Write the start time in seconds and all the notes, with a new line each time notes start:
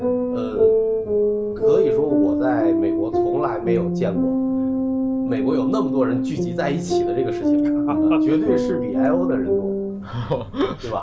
0.00 B3
0.56 A3
1.05 G#3
1.60 A3
2.08 D4
2.59 E4
3.12 F4
3.64 F3
4.14 C4
6.36 F3
6.90 F4
7.42 D4
7.93 D#4
8.46 B3
8.93 C4
9.45 G3